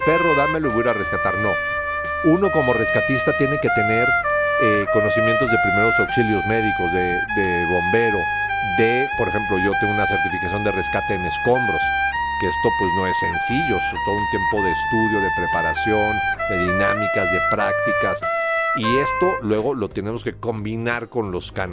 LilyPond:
\new Staff \with { instrumentName = "trumpet" } { \time 4/4 \tempo 4 = 99 c''4 d''2. | dis''2 f''4 d''4 | dis''4 f''4 g''2 | gis''2 g''4 gis''4 |
g''4 gis''2 g''4 | ais''2 g''4 ais''4 | a''2 g''4 e''8 d''8 | e''4 d''4 e''4 c''4 | }